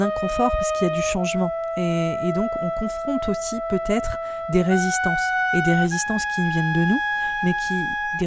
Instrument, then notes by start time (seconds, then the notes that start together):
clarinet
0.00 D#5
1.16 E5
4.69 F#5
5.89 G#5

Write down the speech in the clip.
inconfort parce qu'il y a du changement. Et, et, donc, on confronte aussi peut-être des résistances. Et des résistances qui viennent de nous, mais qui, des